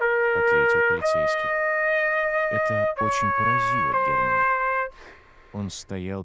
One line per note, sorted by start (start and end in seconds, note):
0.00 0.98 A#4
1.01 2.96 D#5
2.96 3.92 C#5
3.92 4.90 C5